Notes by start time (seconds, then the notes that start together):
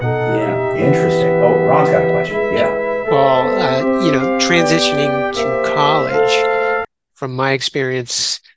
0.00 B2 D#4 A4 F#5
0.38 G4 E5
0.74 E3 B3
2.28 G#3 E4 B4
3.04 A3 A4 C5
3.42 B3
3.79 C4 G4
4.19 F5
4.56 B3 D5 G5
5.34 A#3 C5 E5
6.09 A3 A4 F5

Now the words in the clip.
Yeah. Interesting. Oh, Ron's got a question. Yeah. Well, uh, you know, transitioning to college, from my experience